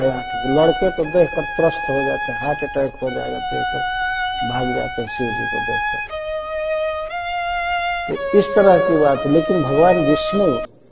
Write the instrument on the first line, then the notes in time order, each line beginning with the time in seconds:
violin
0.00 F#5
1.03 G#5
3.06 F#5
5.06 G#5
6.09 D#5
7.09 F5
8.14 C#5
9.14 D#5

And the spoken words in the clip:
है आँखें। लड़के तो देखकर त्रस्त हो जाते हैं, हार्ट अटैक हो जाएगा देखकर, भाग जाते हैं शिव जी को देखकर। तो इस तरह की बात लेकिन भगवान विष्णु,